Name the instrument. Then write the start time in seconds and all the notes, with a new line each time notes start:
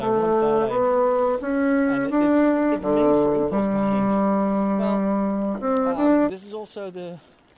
bassoon
0.00 A3
0.68 B3
1.41 C#4
2.10 D4
2.81 D3
3.50 G3
5.60 C4
5.96 D4